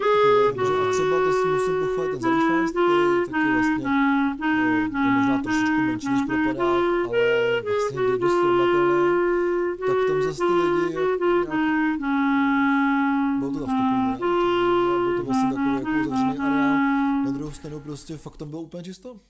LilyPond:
\new Staff \with { instrumentName = "clarinet" } { \time 4/4 \tempo 4 = 110 gis'4 fis'2. | e'4 f'4 dis'4 cis'4 | dis'4 cis'4 dis'4 cis'8 dis'8 | f'4 ais'4 gis'8 fis'8 f'4~ |
f'2 fis'4 f'4 | fis'8 f'8 dis'4 cis'2~ | cis'4 c'4 f'2 | c'8 cis'8 dis'8 c'8 cis'2 | }